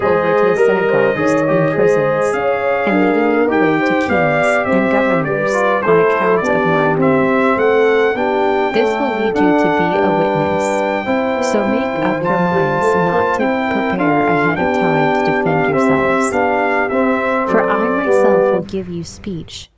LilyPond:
<<
  \new Staff \with { instrumentName = "trumpet" } { \time 4/4 \tempo 4 = 103 dis''1 | f''2 g''4 f''4 | e''4 d''4 c''4 d''4 | e''4 fis''4 g''2 |
fis''4 g''2.~ | g''4 a''2 g''4 | f''4 g''4. f''8 e''4 | f''4 e''4 d''2 | }
  \new Staff \with { instrumentName = "horn" } { \time 4/4 c''4 ais'8 c''8 cis''4 c''4 | cis''4 ais'4. c''8 d''4 | c''4 b'4 a'4 g'4~ | g'4 a'4 g'4 a'4~ |
a'4 b'2 c''4~ | c''2.~ c''8 ais'8 | a'4 g'2.~ | g'2 a'4 g'4 | }
  \new Staff \with { instrumentName = "trombone" } { \time 4/4 gis'4 ais'4 gis'8 g'8 gis'4~ | gis'2 g'2~ | g'4. f'8 e'4 d'4 | c'2 d'4 a4 |
d'2. e'4~ | e'4 f'2 e'4 | f'4 d'2 c'4 | d'4 c'2 b4 | }
  \new Staff \with { instrumentName = "tuba" } { \time 4/4 gis4 g4 dis4 gis4 | cis'4 d'4 dis'4 b4 | c'4 g4 a4 b4 | c'4 a4 b4 cis'4 |
d'4 g2 c'8 b8 | c'8 dis8 f8 g8 a8 ais8 c'4 | d'4 b2 c'4 | b4 c'4 fis4 g4 | }
>>